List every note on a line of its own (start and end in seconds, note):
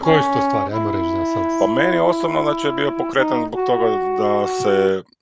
0.02 0.69 C#4
0.69 3.14 E4
3.15 3.49 D#4
3.51 4.89 F#4